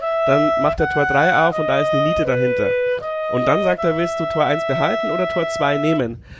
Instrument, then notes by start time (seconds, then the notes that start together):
clarinet
0.00 E5
0.78 F#5
1.51 D#5
2.25 B4
3.00 D#5
3.77 E5